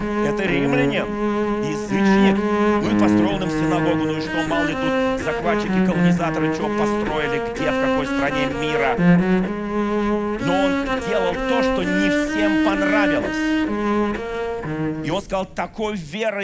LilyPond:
\new Staff \with { instrumentName = "cello" } { \time 4/4 \tempo 4 = 127 gis4 cis4 gis2 | g4 gis4 gis,4 dis4~ | dis4 dis'8 d'8 c'4 ais8 gis8 | fis8 f8 dis4 gis4 ais4 |
c'4 cis'8 c'8 ais4 f8 fis8 | gis2 cis'4 c'16 ais8. | c'4 d'4 dis'4 d'4 | dis'4 gis4 ais4 dis4 | }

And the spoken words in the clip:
это римлянин, язычник, ну и построил им синагогу. Ну и что, мало ли тут захватчики, колонизаторы что построили, где, в какой стране мира. Но он делал то, что не всем понравилось. И он сказал, такой веры